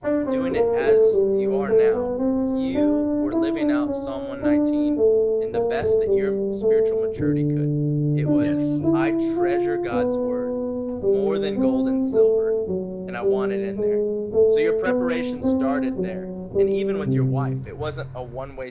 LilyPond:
\new Staff \with { instrumentName = "tuba" } { \time 4/4 \tempo 4 = 109 d'8 c'8 ais8 a8 g4 a8 b8 | c'4 d'4 e'8 d'8 cis'4 | d'4 a4 ais8 a8 g4 | a4 d2 d'4 |
e'4 f'4 b2 | g4 c'4 a4 fis4 | g4 gis4 a4 b4 | c'4 fis4 g4 c4 | }